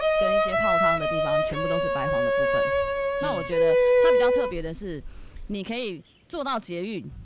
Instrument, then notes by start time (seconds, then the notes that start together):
violin
0.00 D#5
0.50 E5
0.99 D#5
1.53 C#5
3.51 B4